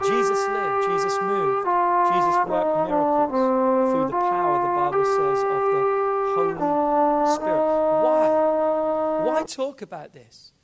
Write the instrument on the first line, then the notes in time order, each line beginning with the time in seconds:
trombone
0.00 G4
1.64 F4
2.47 D#4
2.88 D4
3.29 C4
4.11 F4
4.91 G4
6.59 D4
7.39 D#4